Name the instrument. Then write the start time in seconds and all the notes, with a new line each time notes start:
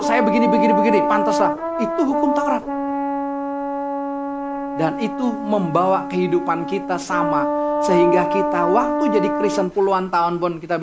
trombone
0.00 D4
1.56 E4
2.09 D4
2.61 C#4
7.07 D4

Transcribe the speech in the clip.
saya begini, begini, begini, pantaslah. Itu hukum Taurat. Dan itu membawa kehidupan kita sama. Sehingga kita waktu jadi Kristen puluhan tahun pun kita